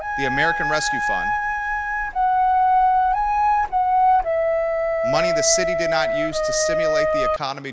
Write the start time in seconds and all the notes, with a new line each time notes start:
0.00 G#5
2.12 F#5
3.13 G#5
3.69 F#5
4.23 E5
6.31 D#5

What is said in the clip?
the American Rescue Fund. Money the city did not use to stimulate the economy